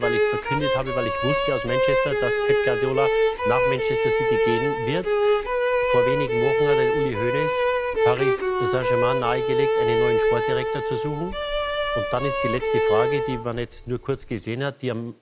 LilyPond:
\new Staff \with { instrumentName = "violin" } { \time 4/4 \tempo 4 = 143 gis'4 ais'8 c''8 cis''2 | c''4 gis'2 a'4 | b'4 a'2. | gis'4 b'2 a'4~ |
a'4 b'2 a'8 g'8 | fis'4 b'4 a'2~ | a'2. d''4~ | d''4 cis''4 a'2 | }